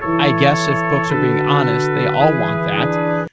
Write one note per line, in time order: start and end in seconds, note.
0.00 1.09 E3
0.00 1.09 E4
0.00 2.18 A4
0.00 1.09 C#5
1.09 2.17 D3
1.09 2.18 F#4
1.09 3.27 B4
2.17 3.26 E3
2.17 2.73 E4
2.17 3.27 G#4
2.73 3.27 D4